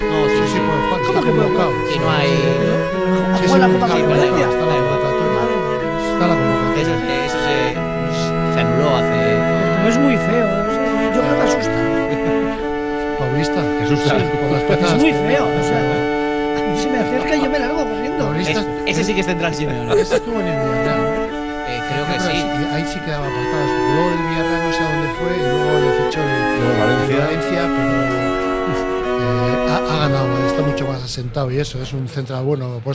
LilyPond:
<<
  \new Staff \with { instrumentName = "violin" } { \time 4/4 \tempo 4 = 62 b'2 cis''2 | dis''2 e''4 fis''4 | e''1~ | e''4 fis''2.~ |
fis''1~ | fis''4 e''4 fis''2 | a''4 gis''4 fis''4 gis''8 fis''8 | e''2 dis''4 cis''4 | }
  \new Staff \with { instrumentName = "violin" } { \time 4/4 gis'8 ais'8 b'2 ais'4 | b'2.~ b'8 a'8 | gis'2. a'4~ | a'1~ |
a'1~ | a'1 | b'2~ b'8 a'8 gis'4~ | gis'4 fis'2. | }
  \new Staff \with { instrumentName = "viola" } { \time 4/4 dis'4 fis'4 gis'4 fis'4~ | fis'2 e'4. dis'8 | b2. cis'8 d'8 | e'8 cis'8 d'2.~ |
d'1~ | d'4 cis'4 d'2 | fis'4 e'4 fis'4 dis'4 | cis'2 b4 cis'4 | }
  \new Staff \with { instrumentName = "cello" } { \time 4/4 gis4 dis4 e4 fis4 | b4 a4 gis4 b4 | e2. a8 b8 | cis'8 a8 d'2 d4~ |
d1~ | d4 a4 d'2 | dis'4 e'4 b4 c'4 | cis'4 ais4 b4 ais4 | }
>>